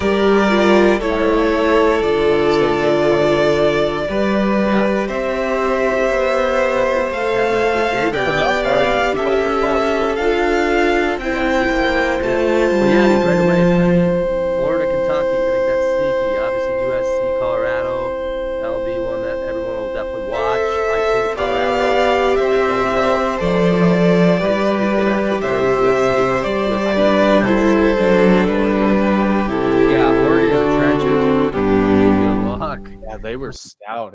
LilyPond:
<<
  \new Staff \with { instrumentName = "violin" } { \time 4/4 \tempo 4 = 59 d''4 cis''4 d''2~ | d''4 e''2 f''4 | g''8 f''8 e''4 f''4 g''4 | a''2 g''2~ |
g''1 | e''4 f''4 e''4 d''4~ | d''4 e''4 d''4 c''4 | b'4 a'2 g'4 | }
  \new Staff \with { instrumentName = "violin" } { \time 4/4 ais'4 a'2. | b'4 c''2. | d''4 a'2 c''4~ | c''1~ |
c''1~ | c''4 d''4 c''2 | b'4 c''4. b'8 a'4~ | a'8 g'4. fis'4 d'4 | }
  \new Staff \with { instrumentName = "viola" } { \time 4/4 g'8 f'8 e'4 f'2 | g'2. a'4 | g'2 f'4 e'4 | f'2 e'2~ |
e'1 | a'4 g'2 a'4 | g'2~ g'8 d'8 e'8 d'8~ | d'4 e'4 d'8 c'8 b4 | }
  \new Staff \with { instrumentName = "cello" } { \time 4/4 g4 a4 d2 | g4 c'4 b4 a4 | b4 cis'4 d'4 c'8 ais8 | a8 g8 f4 c'2~ |
c'1~ | c'4 b4 c'4 f4 | g4 c4 g4. fis8 | g4 c4 d4 g,4 | }
>>